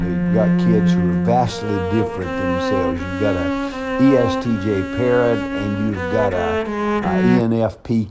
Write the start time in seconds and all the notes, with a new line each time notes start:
0.00 F3
1.48 A#3
2.22 C4
2.98 C#4
3.71 C4
4.44 C#4
5.95 B3
6.32 A3
6.65 G#3
7.04 F#3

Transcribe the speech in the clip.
they've got kids who are vastly different themselves, you've got a ESTJ parent and you've got a, a ENFP